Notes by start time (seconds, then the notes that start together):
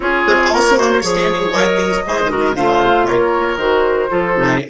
0.00 C#4 F4 G#4 C#5
0.26 C4
0.53 A#3 A#4
0.76 F#4 C5
1.01 F3 G#4 C#5
1.50 F#3 A#4 D#5
2.06 G#3 G#4 C5
2.29 F#4 A#4
2.55 A3 F4 C5 F5
3.06 A#3 A#4 C#5
3.56 D#3 F#4 C5
4.09 F3 F4 A4
4.37 D#4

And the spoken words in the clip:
but also understanding why things are the way they are right now right?